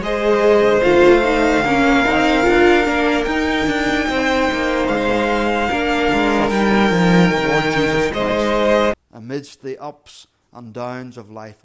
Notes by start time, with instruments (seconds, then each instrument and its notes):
0.00 cello G#3, viola G#4, violin C5 D#5
0.82 cello A3, viola F4, violin F5
1.23 viola D#4
1.64 cello A#3, viola C#4, violin A#4
2.05 cello C4, viola D#4
2.42 cello D4, viola F4
2.85 cello A#3, viola D4
3.24 cello D#4, viola D#4, violin G5
3.66 cello D4
4.09 cello C4, violin C5
4.51 cello A#3
4.87 cello G#3, violin F5
5.69 cello A#3, viola D4, violin A#4
6.12 cello G#3
6.49 cello G3, viola D#4, violin G5
6.91 cello F3
7.29 cello D#3
8.13 cello G#3, violin C5 D#5